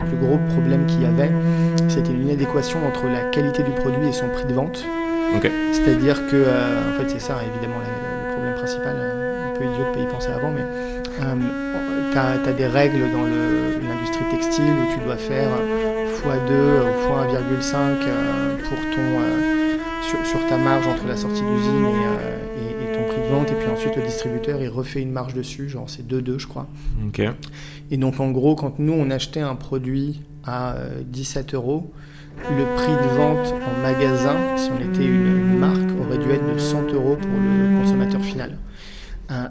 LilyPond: \new Staff \with { instrumentName = "cello" } { \time 4/4 \tempo 4 = 50 e2 b2 | e'8 dis'8 cis'4 b2~ | b4. cis'4 dis'4 e'8~ | e'8 a4 b4 cis'4 dis'8~ |
dis'8 e'4 gis4 a4.~ | a8 d2.~ d8~ | d2. b4 | c'4 fis4 d4 g4 | }